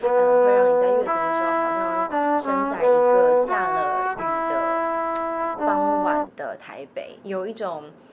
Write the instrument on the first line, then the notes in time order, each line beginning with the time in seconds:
trombone
0.02 B3
1.06 E4
2.10 D4
2.43 C#4
2.79 B3
3.47 F#4
4.18 E4
5.58 D4